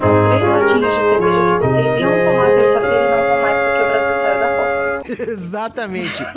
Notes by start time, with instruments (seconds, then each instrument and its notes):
0.00 tuba G#2, trombone C4, horn D#4, trumpet G#4
0.40 tuba G#3, trombone C#4, horn F4
0.58 horn G4, trumpet A#4
0.80 trombone D#4, horn G#4, trumpet C5
1.17 tuba F3, trombone F4, trumpet C#5
1.61 tuba C3, trombone D#4, trumpet D#5
1.81 horn A#4
1.98 tuba F3, trombone G#4
2.04 horn C5
2.41 tuba G#3
2.80 tuba C#4, horn C#5, trumpet F5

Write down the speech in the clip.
São três latinhas de cerveja que vocês iam tomar terça-feira e não vão mais porque o Brasil saiu da Copa. Exatamente.